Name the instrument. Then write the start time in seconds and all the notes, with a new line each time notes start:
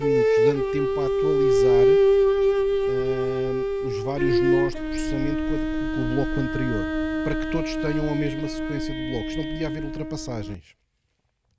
viola
0.00 A4
0.54 G4
4.16 F4
4.74 D#4